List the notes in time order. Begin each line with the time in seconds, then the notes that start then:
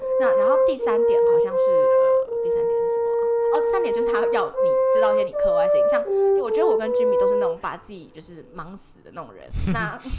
0.00 C5
0.79 A#4
1.49 C5
2.27 A#4
4.53 C5
5.32 D5
6.05 G4
6.47 A4
6.83 B4